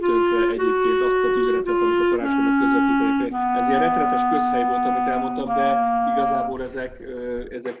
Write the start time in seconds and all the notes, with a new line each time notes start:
0.00 F4
0.56 F#4
1.63 F4
2.20 C#4
3.30 B3
5.45 A#3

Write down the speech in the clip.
tönkre egyébként azt az üzenetet, amit a karácsonynak közvetíteni kell. Ez ilyen retretes közhely volt, amit elmondtam, de igazából ezek, ezek